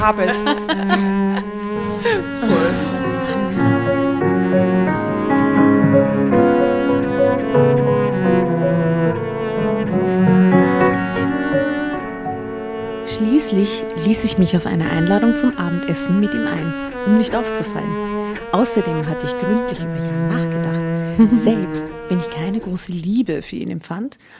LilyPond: \new Staff \with { instrumentName = "cello" } { \time 4/4 \tempo 4 = 85 gis4 g4 gis4 cis'4 | c'4 cis'4 fis4 gis4 | cis4 cis'4 b8 a8 gis8 fis8 | e4 a4 fis4 b8 cis'8 |
d'4 a2.~ | a4 d'4 cis'4 d'8 cis'8 | b8 a8 gis4 ais4 b4 | e2 dis4 ais4 | }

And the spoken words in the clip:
hab es. Schließlich ließ ich mich auf eine Einladung zum Abendessen mit ihm ein, um nicht aufzufallen. Außerdem hatte ich gründlich über Jan nachgedacht. Selbst wenn ich keine große Liebe für ihn empfand,